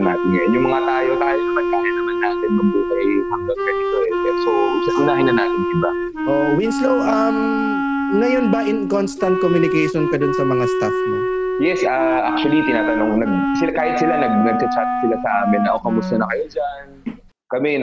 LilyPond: \new Staff \with { instrumentName = "clarinet" } { \time 4/4 \tempo 4 = 118 f'1~ | f'2. g'4 | f'1 | dis'4 cis'2.~ |
cis'2 fis'4. f'8 | fis'2.~ fis'8 e'8 | dis'2 cis'4 b4~ | b2 ais4 fis4 | }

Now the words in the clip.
natin ngayon. Yung mga tayo, tayo naman, kaya naman natin mabuhay hanggang ganito eh. Pero, so, unahin na natin yung iba. oh, Winslow, um, ngayon ba in constant communication ka dun sa mga staff mo? Yes, ah, actually tinatanong nag sila kahit sila nag nagcha-chat sila sa amin na oh kamusta na kayo diyan. Kami